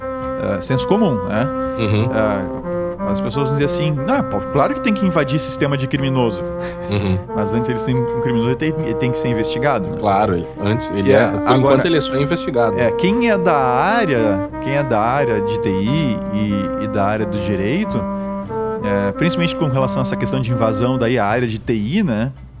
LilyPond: \new Staff \with { instrumentName = "bassoon" } { \time 4/4 \tempo 4 = 91 c'4 b4 c'4 c4 | f8 g8 a8 f8 c'2~ | c'4 f2 a4 | ais4 dis2. |
dis'4 d'4 c'4 ais4~ | ais4 c'8 d'8 dis'4 ais4 | g4 c'4 f4 g4 | a8 b8 c'4 g4 c'4 | }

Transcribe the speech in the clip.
Uh, senso comum, né? Uhum. Uh, as pessoas dizem assim, ah, claro que tem que invadir sistema de criminoso. Uhum. Mas antes eles têm um criminoso, ele tem, ele tem que ser investigado, né? Claro, ele, antes ele é, é por agora, enquanto ele é só investigado. É, quem é da área, quem é da área de TI e, e da área do direito, é, principalmente com relação a essa questão de invasão daí a área de TI, né?